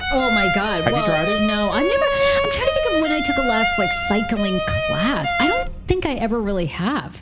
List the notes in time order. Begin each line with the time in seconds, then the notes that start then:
0.00 F#5
0.18 F5
0.64 D#5
1.72 C#5
2.62 D#5
3.04 F5
4.36 D#5
5.23 F5